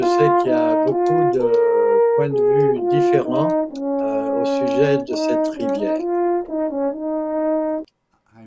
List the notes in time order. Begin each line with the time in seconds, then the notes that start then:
0.00 F4
0.45 D#4
0.90 F4
1.39 A#4
2.29 G#4
2.77 F4
3.22 D#4
3.70 C#4
5.07 D#4
5.54 C#4
5.77 D#4
5.98 F4
6.48 D#4
6.69 C#4
6.91 D#4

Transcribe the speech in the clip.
sais qu'il y a beaucoup de points de vue différents euh, au sujet de cette rivière. I